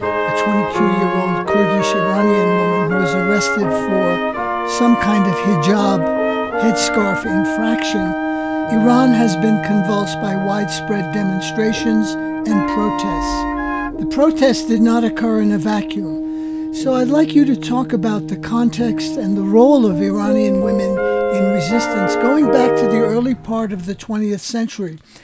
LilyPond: <<
  \new Staff \with { instrumentName = "trumpet" } { \time 4/4 \tempo 4 = 83 c''4 cis''4 dis''8 cis''8 c''4 | f''4 dis''4 d''2 | dis''4 f''4 g''2~ | g''1~ |
g''4~ g''16 gis''16 ais''4~ ais''16 gis''8 g''8.~ | g''1~ | g''1~ | g''4 f''2 dis''4 | }
  \new Staff \with { instrumentName = "horn" } { \time 4/4 gis'2 ais'4 gis'4~ | gis'2 ais'2~ | ais'8 a'8 ais'2.~ | ais'1~ |
ais'1~ | ais'1~ | ais'1 | c''2 ais'8 gis'8 g'4 | }
  \new Staff \with { instrumentName = "trombone" } { \time 4/4 dis'4 f'4 dis'2 | cis'4 dis'4 f'2 | dis'4 d'4 dis'2~ | dis'1~ |
dis'4~ dis'16 f'2 dis'8.~ | dis'1~ | dis'1~ | dis'2 d'4 ais4 | }
  \new Staff \with { instrumentName = "tuba" } { \time 4/4 gis4 f4 g4 gis4 | cis'4 c'4 ais2 | c'4 ais4 dis'2 | dis1~ |
dis16 dis'4 d'2 dis'8.~ | dis'2.~ dis'16 dis8.~ | dis2 dis'4. d'8 | c'8 ais8 gis4 ais4 dis4 | }
>>